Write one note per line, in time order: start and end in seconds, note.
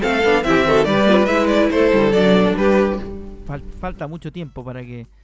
0.00 0.23 A3
0.00 0.21 C4
0.00 0.43 A4
0.00 0.43 F5
0.23 0.44 B3
0.23 0.44 D4
0.43 0.85 C4
0.43 0.65 E4
0.43 0.67 G4
0.43 0.84 E5
0.67 0.85 F#4
0.67 0.87 A4
0.84 1.27 G3
0.84 1.06 G4
0.84 1.72 B4
0.84 1.25 D5
1.07 1.27 F4
1.25 1.70 G#3
1.25 2.12 E4
1.25 1.46 E5
1.47 1.68 D5
1.70 1.91 A3
1.70 2.57 A4
1.70 2.12 C5
1.92 2.11 G3
2.11 2.54 F#3
2.11 2.99 D4
2.11 2.54 D5
2.57 2.99 G3
2.57 2.99 G4
2.57 3.00 B4